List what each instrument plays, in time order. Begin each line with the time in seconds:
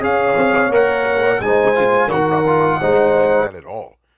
0.00 tuba C#4, trombone G#4, horn C#5, trumpet F5
0.37 tuba C4
0.70 tuba A#3, trombone A#4, trumpet F#5
1.40 tuba G#3, trombone D#4, horn C5, trumpet G#5
1.75 trombone F4
2.07 tuba D#3, trombone F#4, horn A#4, trumpet F#5
2.46 trombone F4
2.80 tuba G#3, trombone D#4, horn C5